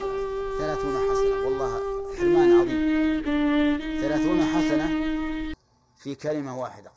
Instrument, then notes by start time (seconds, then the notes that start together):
viola
0.00 G4
2.18 F4
2.67 D#4
3.25 D4
3.79 D#4